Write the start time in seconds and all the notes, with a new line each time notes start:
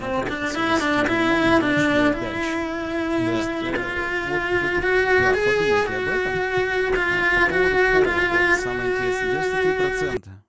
0.00 C4
0.28 D4
0.55 E4
0.79 D4
1.07 E4
1.61 D4
2.13 E4
3.75 F4
4.82 F#4
5.34 G#4
5.86 F#4
6.95 F4
7.50 F#4
8.05 F4
8.58 F#4